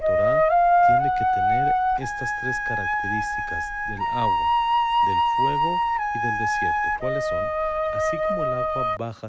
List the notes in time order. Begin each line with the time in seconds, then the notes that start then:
0.00 D#5
0.49 F5
0.99 F#5
2.00 G#5
3.98 A#5
5.98 G#5
6.99 D#5